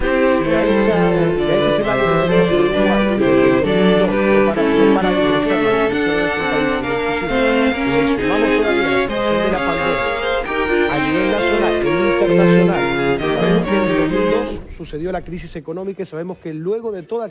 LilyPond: <<
  \new Staff \with { instrumentName = "violin" } { \time 4/4 \tempo 4 = 132 c''2. d''4 | e''4 d''2 c''4 | d''4 b'4 a'4 d''4 | e''4 fis''2 f''4~ |
f''2 gis''4 f''4 | dis''4 f''2 g''4~ | g''4 f''8 dis''8 cis''4 c''4 | f''4 dis''4 cis''4 c''4 | }
  \new Staff \with { instrumentName = "violin" } { \time 4/4 g'4 a'2~ a'8 b'8 | c''2 b'4 g'4 | a'4 g'4 e'4 fis'4 | a'2. ais'4 |
c''4 ais'4 gis'4. cis''8 | c''4 cis''4. c''8 ais'4 | c''2 ais'4 a'4 | ais'8 gis'8 g'8 gis'8 ais'8 g'8 gis'4 | }
  \new Staff \with { instrumentName = "viola" } { \time 4/4 e'2 f'2 | g'4 a'8 f'8 d'8 g'16 f'16 e'4 | d'2 cis'4 d'4~ | d'8 cis'8 d'2. |
c'4 cis'4 dis'4 f'8 fis'8 | gis'2. g'8 f'8 | dis'4 f'2.~ | f'4 ais4 dis'2 | }
  \new Staff \with { instrumentName = "cello" } { \time 4/4 c'4 a8 g8 f8 e8 d4 | c8 e8 f8 d8 g4 c4 | fis4 g4 a8 g8 fis8 d8 | a4 d'4 c'4 ais4 |
a4 ais4 c'4 cis'4 | gis4 cis'8 c'8 ais4 dis'8 d'8 | c'8 ais8 a4 ais4 f4 | cis4 dis8 f8 g8 dis8 gis4 | }
>>